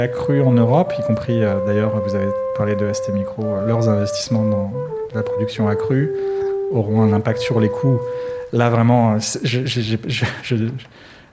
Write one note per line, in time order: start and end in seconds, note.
0.00 0.83 B4
0.83 1.26 D5
1.26 3.40 C5
3.40 4.26 D5
4.26 4.69 C5
4.71 4.89 B4
4.89 5.10 A4
5.11 5.54 B4
5.55 5.96 A4
5.96 6.82 G4
6.84 7.25 A4
7.25 8.54 B4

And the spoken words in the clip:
accrues en Europe, y compris d'ailleurs, vous avez parlé de ST Micro, leurs investissements dans la production accrue auront un impact sur les coûts. Là, vraiment, je,